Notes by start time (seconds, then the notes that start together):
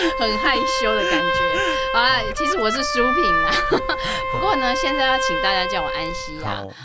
0.00 C5
2.36 D5
2.54 E5
2.78 D5
3.75 C5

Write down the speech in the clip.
很害羞的感觉。好啦，其实我是书品啦。不过呢，现在要请大家叫我安西亚。